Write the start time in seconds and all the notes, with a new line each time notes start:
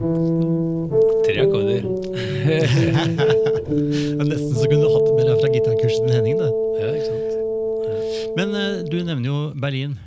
0.00 E3
0.90 A3
1.37 G3
1.82 F#3
2.73 E3
3.17 A3
3.67 D3
4.54 A3